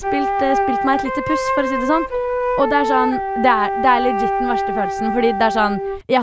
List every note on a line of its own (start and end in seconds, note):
0.02 1.04 G4
1.04 2.08 C5
2.09 2.61 B4
2.61 3.11 A4
3.11 5.98 G4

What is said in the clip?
spilt, eh, spilt meg et lite puss, for å si det sånn. Og det er sånn Det er, det er legit den verste følelsen. Fordi det er sånn Jeg